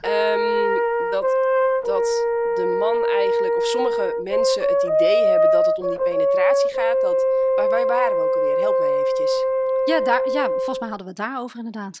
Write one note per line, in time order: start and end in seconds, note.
0.03 1.21 A#4
1.21 1.82 C5
1.84 4.29 A#4
4.29 4.59 C5
4.59 4.87 C#5
4.87 5.79 D#5
5.80 5.96 C#5
5.98 6.11 C5
6.11 6.72 C#5
6.72 11.01 C5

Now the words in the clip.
Ehm, dat, dat de man eigenlijk, of sommige mensen het idee hebben dat het om die penetratie gaat. Dat, waar, waar waren we ook alweer? Help mij eventjes. Ja, daar, ja, volgens mij hadden we het daarover inderdaad.